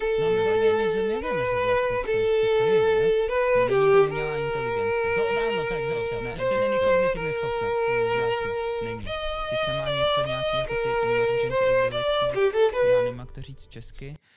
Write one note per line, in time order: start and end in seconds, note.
0.00 1.22 A4
1.22 2.04 B4
2.06 3.28 A4
3.28 3.69 B4
3.69 4.09 G4
4.09 6.35 A#4
6.38 7.15 C5
7.15 9.00 A#4
9.05 9.85 D#5
9.85 10.25 D5
10.25 10.66 D#5
10.67 11.49 A#4
11.49 11.90 C5
11.91 12.32 D5
12.34 12.53 G4
12.53 12.72 A4
12.72 13.14 B4